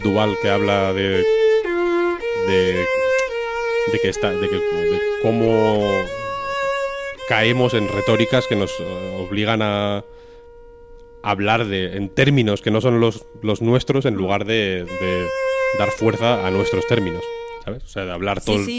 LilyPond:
\new Staff \with { instrumentName = "violin" } { \time 4/4 \tempo 4 = 109 ais'2 a'4 f'4 | ais'4 c''4 ais'4. gis'8~ | gis'2 ais'8 c''8 cis''4~ | cis''4 c''2.~ |
c''4 ais'2.~ | ais'1~ | ais'2. c''4~ | c''4 ais'2. | }